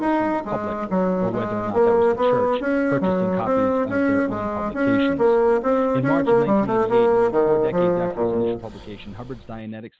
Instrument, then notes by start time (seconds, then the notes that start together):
bassoon
0.00 D#4
0.45 G#3
0.90 F#3
1.31 G#3
1.73 A#3
2.16 B3
2.60 C#4
3.00 F#3
3.45 C4
3.88 C#4
4.29 G#3
4.73 C#4
5.18 A#3
5.62 C4
6.02 C#4
6.26 A#3
6.45 G3
6.66 A3
6.89 A#3
7.31 D#3
7.71 F3
8.15 A#2